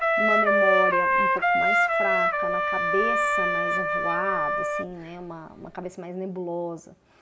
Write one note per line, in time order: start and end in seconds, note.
0.00 0.45 E5
0.45 0.91 D5
0.91 1.38 C5
1.41 1.88 F5
1.88 2.32 E5
2.32 4.89 D5